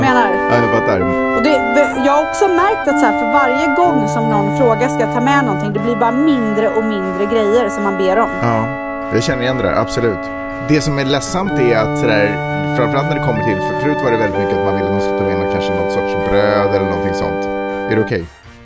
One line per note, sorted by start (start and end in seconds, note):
0.00 0.98 B3
0.00 0.96 D4
0.00 1.89 G4
0.00 0.95 D5
0.97 1.43 C4
0.97 1.95 C4
0.97 1.45 E5
1.43 1.90 D4
1.43 1.93 F5
1.89 2.87 C#4
1.89 2.87 E4
1.89 14.27 A4
1.89 2.88 G5
2.87 5.71 D4
2.87 3.82 D4
2.87 3.81 F5
3.81 5.75 D3
3.81 5.71 F#5
5.71 11.44 A3
5.71 11.42 C#4
5.71 11.45 E5
11.44 13.35 D3
11.44 18.10 D4
11.44 13.35 F#5
13.35 14.30 F#3
13.35 14.31 A5
14.31 18.10 G3
14.31 18.10 B4
14.31 18.10 G5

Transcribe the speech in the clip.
menar? Ja, jag fattar. Och det, jag har också märkt att så här, för varje gång som någon frågar ska jag ta med någonting, det blir bara mindre och mindre grejer som man ber om. Ja, jag känner igen det där, absolut. Det som är ledsamt är att sådär, framförallt när det kommer till, för, förut var det väldigt mycket att man ville att de skulle ta med något, kanske något sorts bröd eller någonting sånt. Är det okej?